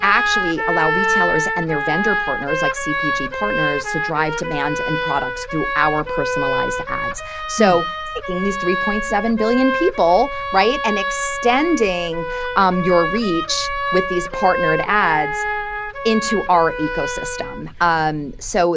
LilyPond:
\new Staff \with { instrumentName = "oboe" } { \time 4/4 \tempo 4 = 109 gis'4 a'2 gis'4~ | gis'8 c''8 cis''4 c''4 gis'8 ais'8 | b'2 cis''4 b'4~ | b'8 cis''8 dis''2 cis''4~ |
cis''4 c''4 cis''2~ | cis''2 b'4 cis''4 | dis''8 cis''4. c''4 gis'4~ | gis'4 cis''4 b'2 | }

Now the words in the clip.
actually allow retailers and their vendor partners like CPG partners to drive demand and products through our personalized ads. So taking these 3.7 billion people, right, and extending um, your reach with these partnered ads into our ecosystem. Um, so